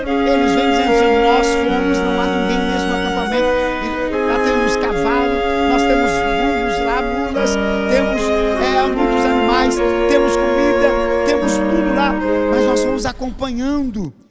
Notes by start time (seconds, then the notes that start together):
0.00 C#4 G#4 F5
0.86 A#3 A#4
1.67 F#3 F#5
3.29 B3 D#4 B4
4.09 C4 G#4 G#5
4.91 C#4 F5
7.33 G3 A#4 D#5
8.13 G#3 C4 G#4
8.54 F#4
8.93 A3 F4 F5
9.76 A#3 C#5
11.39 G3 D#4
12.19 G#3 C5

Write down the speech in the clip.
Eles vêm dizendo assim: nós fomos, não há ninguém mesmo no acampamento. E lá temos cavalo, nós temos burros lá, mulas, temos é, muitos animais, temos comida, temos tudo lá. Mas nós fomos acompanhando